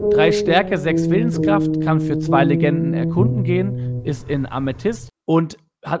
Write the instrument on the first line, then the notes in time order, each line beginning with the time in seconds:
tuba
0.00 G#3
0.45 F#3
0.88 E3
1.34 D#3
2.25 E3
3.17 B2